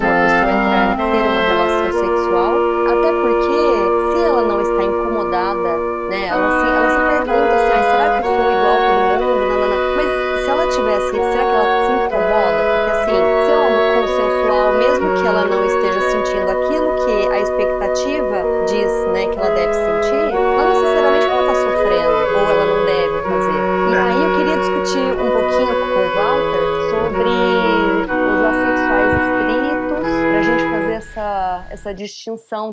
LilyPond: <<
  \new Staff \with { instrumentName = "flute" } { \time 4/4 \tempo 4 = 62 f''4 e''4 d''2~ | d''2~ d''8 dis''4 f''8~ | f''8 fis''4 dis''2 fis''8~ | fis''8 e''2 dis''4 cis''8~ |
cis''8 dis''2.~ dis''8 | e''4 fis''8 e''8 dis''4 cis''4~ | cis''2 dis''8 cis''4.~ | cis''4 b'2. | }
  \new Staff \with { instrumentName = "oboe" } { \time 4/4 a'8 ais'8 c''4 ais'2~ | ais'2~ ais'8 fis'4 b'8~ | b'8 cis''4 b'2 cis''8~ | cis''8 b'4 cis''4. b'8 ais'8 |
cis''4 b'2.~ | b'4 cis''4. b'4. | ais'2 b'2 | ais'4 fis'2 gis'4 | }
  \new Staff \with { instrumentName = "clarinet" } { \time 4/4 c'4. f'2~ f'8~ | f'2~ f'8 dis'4 gis'8~ | gis'8 fis'2.~ fis'8~ | fis'8 gis'4 fis'2~ fis'8~ |
fis'1 | gis'4 fis'4. gis'16 a'16 gis'4 | fis'2. gis'4 | fis'8 e'8 dis'2 e'4 | }
  \new Staff \with { instrumentName = "bassoon" } { \time 4/4 f8 g8 a4 ais2~ | ais2~ ais8 b4 ais8 | gis8 ais4 b2 ais8~ | ais8 gis4 ais4 b4 fis8 |
ais8 b2~ b8 ais4 | gis4 ais4 b4 e4 | fis2 b4 e4 | fis4 b,2 e4 | }
>>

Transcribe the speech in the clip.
uma pessoa entrar ter uma relação sexual, até porque se ela não está incomodada né? Ela assim, ela se pergunta assim, ah, será que eu sou igual a todo mundo? Nanana. Mas se ela tivesse, será que ela se incomoda? Porque assim, se é algo consensual, mesmo que ela não esteja sentindo aquilo que a expectativa diz, né, que ela deve sentir, não necessariamente ela está sofrendo ou ela não deve fazer. E é. aí eu queria discutir um pouquinho com o Walter sobre os assexuais estritos, para a gente fazer essa, essa distinção,